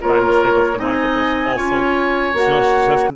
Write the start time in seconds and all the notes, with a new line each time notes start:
0.00 A#3 F4 A#4 C#5
0.74 C4 D#4 D#5 G#5
1.55 C#4 F4 C#5
2.33 A#3 F#4 F#5